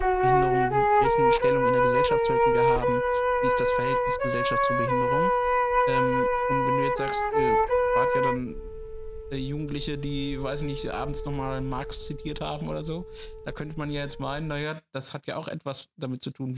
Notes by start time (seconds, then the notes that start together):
0.00 F#4
0.70 G#4
1.03 A#4
1.40 B4
2.08 A#4
2.80 B4
4.19 C#5
4.88 B4
6.96 G#4
7.32 A4
7.68 B4
8.37 A4